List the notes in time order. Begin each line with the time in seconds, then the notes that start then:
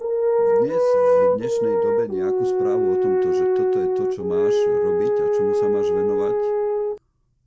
0.00 A#4
0.68 B4
1.40 A#4
2.09 F#4
4.18 G#4